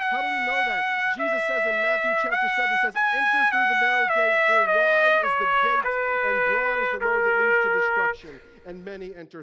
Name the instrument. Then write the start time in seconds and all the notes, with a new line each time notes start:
trumpet
0.00 F#5
1.18 E5
2.31 F#5
2.94 G#5
3.51 F#5
4.09 E5
4.67 D#5
5.23 C#5
5.83 B4
7.00 A#4